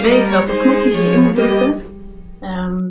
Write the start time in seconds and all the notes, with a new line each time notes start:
0.00 G3 A#3 A#4 D#5
0.29 C#5
0.47 G#3 D#4 G#4 C5
0.92 F3 G#3 C#5
1.34 G3 A#3 G4 D#5